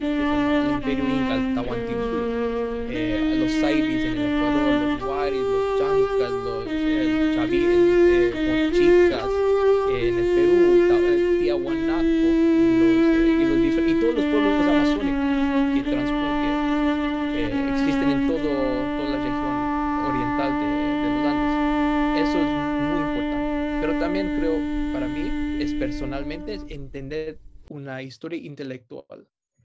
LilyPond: \new Staff \with { instrumentName = "viola" } { \time 4/4 \tempo 4 = 72 d'4 c'4 ais4. dis'8~ | dis'4 d'4 g'2 | dis'4 f'4 dis'8 f'8 g'4 | f'2 e'2~ |
e'4 d'4 cis'4 d'4~ | d'4 cis'4 d'2~ | d'1~ | d'1 | }